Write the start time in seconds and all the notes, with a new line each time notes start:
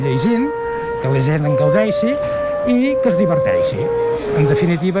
0.00 A#4
1.43 C5
1.86 D5
2.81 C5
3.74 A#4
4.20 G#4